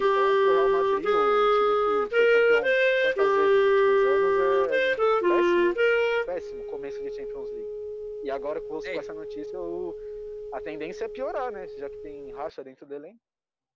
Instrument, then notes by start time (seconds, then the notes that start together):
clarinet
0.00 G4
1.03 G#4
2.11 A#4
2.62 C5
3.16 G4
4.69 C5
4.97 A4
5.21 F4
5.75 A#4
6.25 G#4